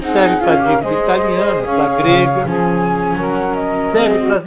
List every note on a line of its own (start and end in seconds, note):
0.00 0.41 C4
0.00 0.41 D#4
0.00 0.62 G#4
0.00 0.40 F#5
0.40 0.83 C#4
0.40 0.59 F4
0.40 0.80 F5
0.59 0.79 G4
0.59 0.83 A#4
0.80 1.64 G#3
0.80 2.45 G#4
0.80 1.64 C5
0.80 1.62 D#5
1.65 2.03 C#4
1.65 2.46 C#5
1.65 2.46 F5
2.03 2.44 C#3
2.45 3.14 F3
2.45 3.95 C#4
2.45 3.17 G#4
2.45 3.27 G#5
3.14 3.96 F#3
3.14 3.98 A#4
3.28 3.54 F#5
3.54 4.35 D#5
3.95 4.37 G#3
3.95 4.35 C4
3.95 4.18 G#4
4.18 4.37 F#4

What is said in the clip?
serve para a dívida italiana, para a grega, serve para as